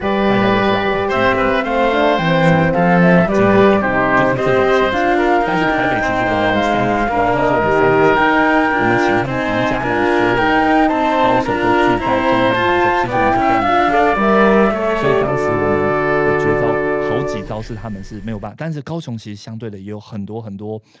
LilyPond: <<
  \new Staff \with { instrumentName = "flute" } { \time 4/4 \tempo 4 = 110 d''2 e''4 f''4 | g''4 f''8 e''8 d''4 c''4 | dis''4 f''4 g''2 | f''4. dis''4. g''4~ |
g''4 gis''2 g''4 | a''4 ais''2 a''4 | g''4 f''4 e''4. d''8~ | d''1 | }
  \new Staff \with { instrumentName = "oboe" } { \time 4/4 b'2 c''8 b'8 c''4~ | c''4 a'4 b'4 g'4 | c''4. ais'4. c''4~ | c''4 ais'2.~ |
ais'4 c''4 ais'2 | c''4 ais'4 c''2 | d''8 e''4 d''4. cis''4 | a'1 | }
  \new Staff \with { instrumentName = "horn" } { \time 4/4 g'2. c'8 d'8 | c'2 g'4 dis'4 | g'4 f'4 dis'2~ | dis'4 d'4 g'4 dis'4 |
f'4 dis'4 f'4 dis'4~ | dis'4 f'4 c'4 f'4 | e'4 f'8 a'8 ais'4 a'8 g'8 | fis'1 | }
  \new Staff \with { instrumentName = "cello" } { \time 4/4 g2 c'4 a4 | e4 f4 g4 c4 | c'4 d'4 dis'8 d'8 c'8 ais8 | gis4 ais4 dis4 dis'4 |
d'4 c'4 d'4 dis'4 | c'4 d'4 e'4 f'4 | b8 cis'8 d'4 g4 a4 | d1 | }
>>